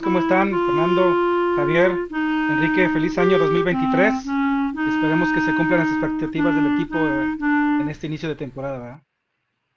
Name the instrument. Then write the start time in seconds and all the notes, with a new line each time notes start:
clarinet
0.00 E4
0.49 F4
2.10 D#4
3.15 G4
3.68 C4
4.24 C#4
4.73 D#4
6.34 D4
6.87 D#4
7.37 D4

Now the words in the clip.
¿Cómo están? Fernando, Javier, Enrique, feliz año 2023 y esperemos que se cumplan las expectativas del equipo eh, en este inicio de temporada.